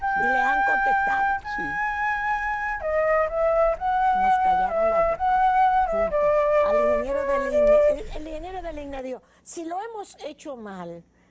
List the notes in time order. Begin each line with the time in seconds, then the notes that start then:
0.00 G5
1.43 G#5
2.80 D#5
3.29 E5
3.78 F#5
4.69 E5
5.17 F#5
5.86 E5
6.10 D5
7.07 C#5
7.51 D5